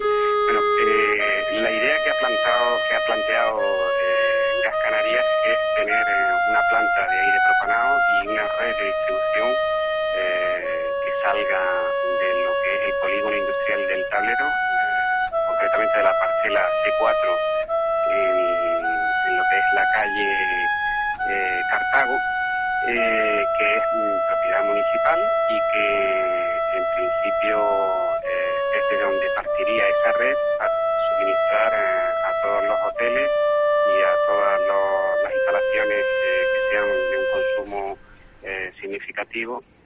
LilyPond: \new Staff \with { instrumentName = "clarinet" } { \time 4/4 \tempo 4 = 51 gis'4 dis''2 cis''4 | dis''4 f''4 fis''8 f''8 dis''4~ | dis''4 cis''2. | fis''4 e''4 dis''4 e''4 |
fis''4 gis''4 fis''4. e''8~ | e''1 | cis''4 d''4 e''2 | d''2 c''2 | }